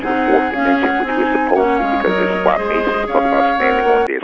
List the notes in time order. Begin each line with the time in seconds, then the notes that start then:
0.00 C4 D#4 G#4 F#5
0.51 C#4 F5
0.79 F#5
1.02 C4 D#4 G#5
1.54 A#3 C#4 C#5 F#5
1.77 G#3 F5
2.05 F#3 A#4 D#5
2.55 G#3 G#4 C5
3.06 C#4 C#5 F5
3.58 C4 A#4 F#5
3.83 A#3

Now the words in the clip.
to the fourth dimension, which we're supposed to, because this is why Masons talk about standing on their